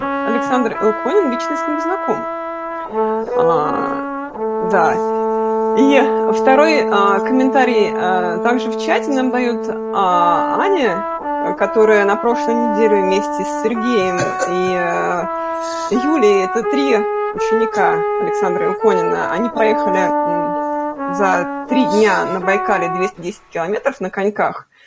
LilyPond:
\new Staff \with { instrumentName = "trombone" } { \time 4/4 \tempo 4 = 83 cis'4 e'2. | a8 b8 cis'4 a2~ | a1~ | a2 d'4 e'8 d'8 |
e'4 d'2 fis'4~ | fis'4 e'4 fis'4 gis'4 | a'8 gis'4. a'8 e'8 d'4~ | d'4 cis'4 d'8 e'8 fis'4 | }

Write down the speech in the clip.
Александр Элконин лично с ним знаком. А, да. И второй а, комментарий а, также в чате нам дает а, Аня, которая на прошлой неделе вместе с Сергеем и а, Юлией, это три ученика Александра Илконина, они проехали за три дня на Байкале 210 километров на коньках.